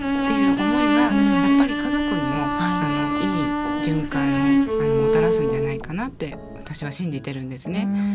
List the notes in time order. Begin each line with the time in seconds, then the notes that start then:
0.00 C#4
0.57 D4
1.10 C#4
1.68 D4
4.12 C#4
4.66 A3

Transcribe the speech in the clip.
ていう思いが、やっぱり家族にも、はい、あのいい循環をあのもたらすんじゃないかなって私は信じてるんですね。